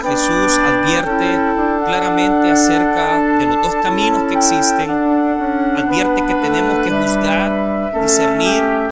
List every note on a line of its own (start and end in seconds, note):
0.00 1.02 B3
0.00 1.05 D4
0.00 1.04 D5
0.00 1.79 G5
1.04 1.55 C#4
1.04 1.80 E4
1.04 5.87 A4
1.55 3.84 D4
1.79 3.83 D4
1.79 3.06 F#5
3.08 4.34 A5
3.83 4.86 C#4
3.83 4.85 E4
4.34 4.85 G5
4.85 7.90 D4
4.85 5.37 D4
4.85 6.90 F#5
5.38 5.86 C#4
5.86 6.37 B3
5.86 7.92 B4
6.40 6.87 A3
6.87 7.89 G3
6.87 8.91 E5
7.92 8.91 A3
7.92 8.91 C#4
7.92 8.43 A4
8.43 8.91 G4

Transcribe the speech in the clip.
Jesús advierte claramente acerca de los dos caminos que existen, advierte que tenemos que juzgar, discernir